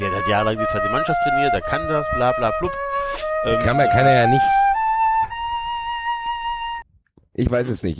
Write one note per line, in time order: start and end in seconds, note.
0.00 0.53 C#5
0.55 1.06 D#5
1.06 1.59 F5
1.60 2.64 D#5
2.64 3.16 C#5
3.18 3.71 D#5
3.71 4.22 F5
4.22 4.73 G5
4.73 5.26 A5
5.29 6.82 A#5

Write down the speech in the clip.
ja, der hat jahrelang die zweite Mannschaft trainiert, der kann das, bla, bla, blub. Ähm, Kann, man, kann er ja nicht. Ich weiß es nicht.